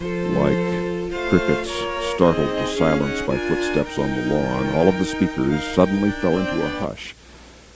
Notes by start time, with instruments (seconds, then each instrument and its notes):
0.00 cello F3, viola F4, violin A4 C5
1.10 cello A3, violin C5 F5
1.65 cello A#3, violin A#4 C#5
2.19 cello C4, viola D#4, violin G#4 D#5
2.75 cello C#4, viola C#4, violin F5
3.01 viola D#4, violin F#5
3.28 cello D4, viola F4, violin A#4 G#5
3.84 cello D#4, viola D#4, violin G5
4.41 cello D#3
4.94 cello D#4
5.49 violin F5
5.79 violin G5
6.06 cello D4
6.30 cello C4, viola D4, violin D5
6.62 cello B3